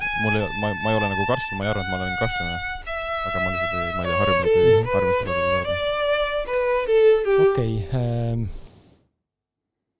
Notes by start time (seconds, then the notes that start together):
0.00 G#5
0.39 A5
1.61 F#5
2.86 E5
4.04 C#5
4.43 A4
4.84 B4
5.26 C#5
5.64 D5
6.46 B4
6.86 A4
7.24 G4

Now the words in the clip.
mul ei, ma, ma ei ole nagu karsklane, ma ei arva, et ma olen karsklane, aga ma lihtsalt ei, ma ei tea, harjumused ei mm -hmm., harjumuspärased ei tarbi. okei okay, ähm